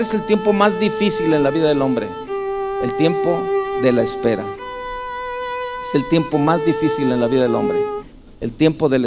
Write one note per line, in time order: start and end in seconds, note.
0.00 2.26 A4
2.26 4.57 G4
4.58 6.31 B4
6.33 7.44 A4
7.44 8.02 G#4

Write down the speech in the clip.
es el tiempo más difícil en la vida del hombre? El tiempo de la espera. Es el tiempo más difícil en la vida del hombre, el tiempo de la